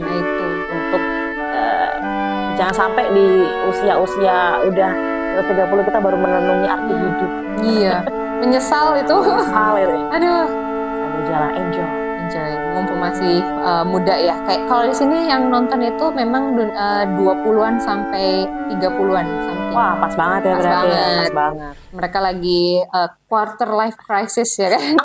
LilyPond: <<
  \new Staff \with { instrumentName = "flute" } { \time 4/4 \tempo 4 = 89 d''4 e''4 fis''4 g''8 fis''8 | e''4 fis''4 d''4 e''4 | fis''4 g''4 fis''4 e''4~ | e''4 fis''2 e''4~ |
e''2~ e''8 fis''4.~ | fis''8 e''2.~ e''8~ | e''4 fis''4 g''4 fis''4~ | fis''4 e''4. d''4. | }
  \new Staff \with { instrumentName = "oboe" } { \time 4/4 a'2. b'4 | cis''2 b'4 a'4~ | a'4 b'4 fis'4 b'4 | a'1~ |
a'1~ | a'1~ | a'1 | b'2 a'2 | }
  \new Staff \with { instrumentName = "clarinet" } { \time 4/4 fis'4 e'4 d'2 | a'8 g'8 fis'2 e'4 | d'1 | cis'4 d'2 cis'4~ |
cis'2~ cis'8 d'4.~ | d'8 cis'2.~ cis'8~ | cis'4 d'4 e'4 d'4~ | d'2 cis'4 fis'4 | }
  \new Staff \with { instrumentName = "bassoon" } { \time 4/4 d'4 cis'4 d'4 g4 | a4 ais4 b4 cis'4 | d'4 b4 a4 g4 | a4 d8 e8 fis8 d8 a4~ |
a2~ a8 d8 e8 fis8 | d8 a2.~ a8~ | a4 d'4 cis'4 d'8 cis'8 | b8 a8 g4 a4 d4 | }
>>